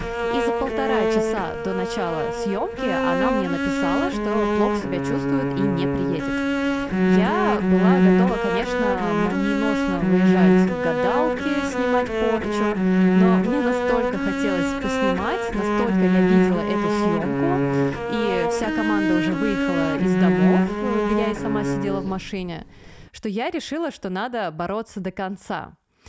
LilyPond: \new Staff \with { instrumentName = "cello" } { \time 4/4 \tempo 4 = 87 ais4 a4 ais2 | c'4 cis'4 gis4 cis4~ | cis4 cis'4 fis8 gis8 fis4 | ais8 b8 gis8 cis'4 fis4 b8~ |
b8 cis'8 b8 a8 gis8 fis4 b8~ | b8 cis'4 c'8 ais8 gis8 fis4 | gis4 cis4 ais4 dis'4 | cis'4 fis4 gis4 cis4 | }